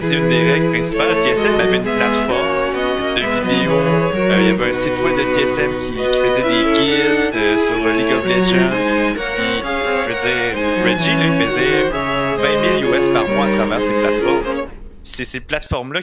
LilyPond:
<<
  \new Staff \with { instrumentName = "violin" } { \time 4/4 \tempo 4 = 131 b'2 cis''4 dis''4 | e''4 cis''4 dis''4 e''8 dis''8 | cis''2 b'2~ | b'4 dis''4 e''4 fis''4 |
gis''2 ais''4 gis''4 | fis''4 f''4 fis''4 gis''4~ | gis''4 fis''4 e''4 dis''4 | cis''2 c''4 ais'8 c''16 cis''16 | }
  \new Staff \with { instrumentName = "violin" } { \time 4/4 gis'2 a'2 | gis'4 fis'2 b'4~ | b'4 ais'4 fis'2~ | fis'4 b'4. a'4. |
gis'4 cis''2 c''4 | cis''2. c''4 | cis''4. c''8 cis''4 c''4 | gis'4 ais'4 gis'2 | }
  \new Staff \with { instrumentName = "viola" } { \time 4/4 e'2. fis'4 | b4 cis'2 b4 | gis'4 fis'8 e'8 dis'2~ | dis'4 fis'4 e'4 dis'4 |
e'2 fis'8 f'8 dis'4 | ais'4 gis'4 ais'4 dis'4 | cis'4 fis'4 gis'4. fis'8 | f'4 dis'2 f'8 cis'8 | }
  \new Staff \with { instrumentName = "cello" } { \time 4/4 e2 a4 gis8 fis8 | gis4 ais4 b8 ais8 gis8 fis8 | e4 fis4 b,2~ | b,4 b4 cis'4 d'4 |
e'4 a4 fis4 gis4 | ais8 c'8 cis'8 c'8 ais4 gis8 fis8 | e4 dis4 cis4 gis4 | cis4 g4 gis4 cis'8 ais8 | }
>>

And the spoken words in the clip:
c'est une des règles principales. TSM avait une plateforme de vidéos. Euh, il y avait un site web de TSM qui, faisait des guides euh, sur League of Legends. Puis, je veux dire, Reggie, là, il faisait 20 000 US par mois à travers ces plateformes. Puis c'est ces plateformes-là